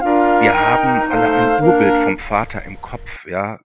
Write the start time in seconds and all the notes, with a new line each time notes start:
0.00 D4 F4 A#4 F5
0.52 D#4 G5
1.09 A3 C5 F5
1.60 A#3 D4 A#4